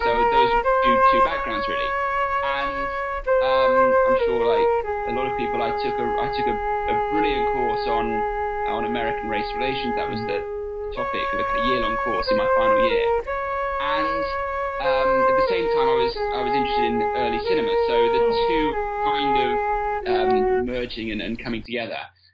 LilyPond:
\new Staff \with { instrumentName = "flute" } { \time 4/4 \tempo 4 = 93 ais'4 c''4 cis''2~ | cis''4 c''4. ais'4 gis'8~ | gis'1~ | gis'1~ |
gis'4 cis''2 c''4 | ais'8 cis''2~ cis''8 c''4 | ais'4 gis'2 ais'4~ | ais'4 gis'2 fis'4 | }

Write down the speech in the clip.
So those were two two backgrounds really, and um, I'm sure like a lot of people, I took a I took a, a brilliant course on on American race relations. That was mm-hmm. the topic of a kind of year long course in my final year, and um, at the same time, I was I was interested in early cinema. So the oh. two kind of um, merging and, and, coming together.